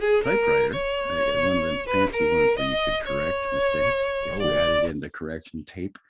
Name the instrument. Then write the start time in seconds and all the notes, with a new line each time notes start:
violin
0.00 G#4
0.23 A#4
0.72 C#5
1.86 B4
2.12 A#4
2.56 D#5
3.05 C#5
4.40 D5